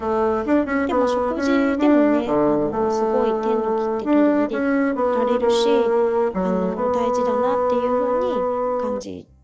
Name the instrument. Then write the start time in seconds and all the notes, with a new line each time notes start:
bassoon
0.00 A3
0.45 D4
0.65 C#4
0.89 B3
1.35 C#4
1.77 D4
2.26 D3
2.71 A3
4.04 D4
4.52 C#4
4.95 B3
5.40 A#3
6.33 F#3
6.75 B3